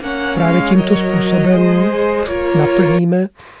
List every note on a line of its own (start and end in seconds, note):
0.00 0.38 A#3
0.00 0.74 C#4
0.00 1.53 C#5
0.00 0.38 F#5
0.38 0.76 G#3
0.38 0.75 F5
0.74 1.51 F#3
0.74 1.49 A#4
0.74 2.26 D#5
1.51 2.25 G#3
1.51 2.26 G#4
1.51 2.27 C5
2.25 2.99 A#3
2.25 2.99 F4
2.25 2.99 A#4
2.25 2.99 C#5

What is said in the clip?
právě tímto způsobem naplníme